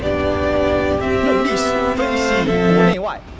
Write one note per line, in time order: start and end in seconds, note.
0.00 0.98 B3
0.00 0.99 D4
0.00 1.96 G4
0.00 1.00 D5
0.99 2.93 C4
0.99 1.47 C4
0.99 1.97 E5
1.47 1.96 B3
1.96 2.45 A3
1.96 2.45 C5
1.96 2.46 F5
2.45 2.93 F3
2.45 2.93 A4
2.45 2.93 E5